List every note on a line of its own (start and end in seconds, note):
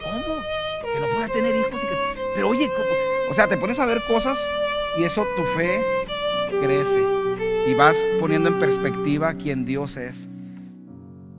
0.00 0.83 D#5
0.83 1.26 A#4
1.27 1.70 C5
1.72 2.15 C#5
2.15 3.87 C5
3.87 5.17 D5
5.17 5.60 B4
5.62 6.06 C5
6.08 6.50 D5
6.50 7.37 G4
7.38 8.25 A4
8.25 9.12 G4